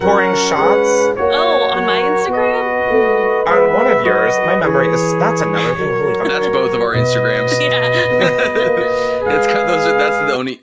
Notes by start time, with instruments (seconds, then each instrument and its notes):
0.00 tuba F#3, trombone C#4, horn A#4, trumpet F#5
0.57 tuba G#3, horn B4
1.16 tuba A#3, trombone F#4, horn C#5, trumpet C#5
1.72 tuba F#3, horn A#4
2.27 tuba B3, horn B4, trumpet D#5
2.89 tuba A3
3.46 tuba G#3, trombone B3, trumpet E5
4.02 tuba F#3, trombone F#4, trumpet D#5
4.60 tuba E3, trombone G#4, trumpet C#5
5.76 tuba F#3, trombone F#4, horn A#4
6.91 tuba B2, horn B4, trumpet D#5
8.10 tuba B3
8.64 tuba A#3
9.20 tuba G#3, trombone G#4, trumpet F5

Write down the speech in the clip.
pouring shots Oh, on my Instagram? Hmm. on one of yours. My memory is that's another thing. Holy fuck. That's both of our Instagrams. Yeah. it's got those. Are, that's the only